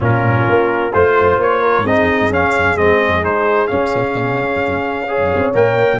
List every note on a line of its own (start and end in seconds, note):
0.00 0.46 A#2
0.00 0.92 C#4
0.00 0.93 F4
0.00 0.93 A#4
0.48 0.93 A#3
0.93 1.37 A3
0.93 1.85 F4
0.93 1.61 C5
0.93 1.39 C5
1.37 1.83 A#3
1.37 1.86 C#5
1.61 1.84 A#4
1.84 2.29 C4
1.84 2.32 D#4
1.84 5.07 G#4
1.84 2.32 D#5
2.29 2.75 C#4
2.29 2.76 C#4
2.29 2.77 F5
2.75 3.68 G#3
2.75 3.22 C4
2.75 3.23 D#5
3.22 3.68 D#4
3.22 3.67 C5
3.67 5.07 C#4
3.67 5.32 C#4
3.67 5.51 F5
5.07 5.53 G#4
5.07 5.99 C#5
5.35 5.54 C4
5.54 5.99 A#3
5.54 5.99 A#4
5.54 5.99 G5